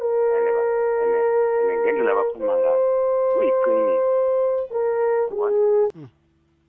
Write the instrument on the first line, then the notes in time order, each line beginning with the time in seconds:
horn
0.00 A#4
2.40 C5
4.70 A#4
5.31 G#4